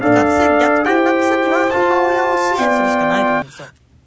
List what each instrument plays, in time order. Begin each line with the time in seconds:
0.00 tuba D4, trombone A4, horn D5, trumpet F5
0.84 tuba E4, trombone G4, horn C5, trumpet G5
1.70 trombone F4, tuba F4, trumpet A5
2.58 tuba B3, horn D5, trumpet G5